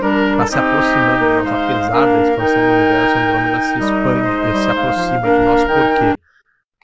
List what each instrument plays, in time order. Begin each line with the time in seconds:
0.00 bassoon G3, clarinet D4, oboe A#4, flute A#4
0.38 oboe A4
0.48 bassoon C4, clarinet D#4, oboe G4, flute D#5
1.19 bassoon A#3
1.43 bassoon G#3, oboe C5, flute F5
1.91 bassoon A#3, clarinet D4, oboe A#4
2.36 bassoon D#3, clarinet D#4, flute G5
3.79 bassoon G3, flute D#5
4.23 bassoon G#3, oboe C5
4.52 bassoon G3
4.75 bassoon G#3, flute F5
4.95 bassoon F3
5.23 bassoon A#3, clarinet D4, oboe A#4
5.66 bassoon D#3, clarinet D#4, flute G5
5.95 clarinet D4